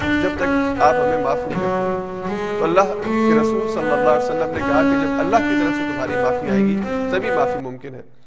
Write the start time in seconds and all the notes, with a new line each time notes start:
0.00 D4
0.39 C#4
0.76 B3
1.53 F#3
2.28 G#3
3.05 A3
3.78 B3
4.59 C#4
5.31 D4
6.08 B3
6.45 G3
6.83 C4
7.22 B3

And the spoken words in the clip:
جب تک آپ ہمیں معاف نہیں کرتے۔ تو اللہ کے رسول صلی اللہ علیہ وسلم نے کہا کہ جب اللہ کی طرف سے تمہاری معافی آئے گی، تبھی معافی ممکن ہے۔